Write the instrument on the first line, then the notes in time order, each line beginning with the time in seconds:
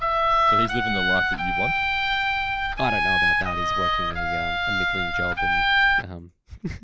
oboe
0.00 E5
0.68 F#5
1.37 G5
2.77 G#5
3.45 D#5
4.15 F5
5.36 G5